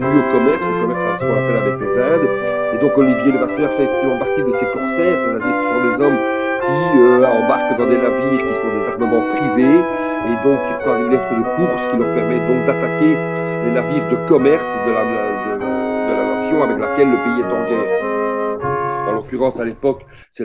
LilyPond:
<<
  \new Staff \with { instrumentName = "trumpet" } { \time 4/4 \tempo 4 = 100 c''4. d''8 e''4 d''4~ | d''4 e''8 f''16 e''16 g''4. f''8 | e''4 f''4 g''4 a''4 | g''4 e''2 fis''4 |
gis''2 fis''8 e''8 dis''4 | e''1 | dis''2 fis''2 | f''4 dis''2 cis''4 | }
  \new Staff \with { instrumentName = "horn" } { \time 4/4 g'4 a'8 b'8 c''4 b'4 | d''4. c''16 b'16 c''4 b'4 | c''4 b'4 c''2 | d''4 c''4 a'4 b'4~ |
b'4 cis''2 b'4~ | b'1~ | b'2 gis'2~ | gis'4 ais'4 gis'2 | }
  \new Staff \with { instrumentName = "trombone" } { \time 4/4 e'4 f'4 g'2~ | g'1~ | g'4 f'4 g'4 f'4 | d'4 g'2 fis'4 |
e'2 fis'2 | gis'1 | fis'2 dis'2 | cis'4. c'16 ais16 c'4 f'4 | }
  \new Staff \with { instrumentName = "tuba" } { \time 4/4 c'4 f4 c4 g4 | b4 c'8 d'8 dis'8 f'8 g'4 | c'4 d'4 e'4 f'4 | b4 c'4 cis'4 dis'4 |
e'8 dis'8 cis'8 b8 a8 fis8 b4 | e1 | b2 c'2 | cis'4 fis4 gis4 cis4 | }
>>